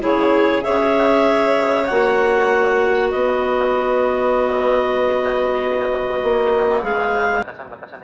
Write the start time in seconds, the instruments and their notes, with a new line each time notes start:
0.00 bassoon C#3, clarinet E4 C#5, violin G#4
0.62 bassoon C#4, clarinet G#4 E5, violin C#5
1.85 bassoon A#3, clarinet F#4 F#5
3.10 bassoon B3, violin B4, clarinet D#5
6.22 bassoon A#3
6.82 bassoon G#3, clarinet G#4 F5